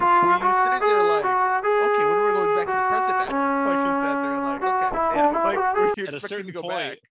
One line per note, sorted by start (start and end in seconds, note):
0.00 0.40 F4
0.41 0.81 F#4
0.81 1.22 G#4
1.23 1.63 F#4
1.63 2.65 G#4
2.66 3.28 F#4
3.28 4.61 C#4
4.61 4.92 F#4
4.93 5.14 E4
5.14 5.33 D4
5.33 5.53 E4
5.54 5.74 F#4
5.74 5.94 G#4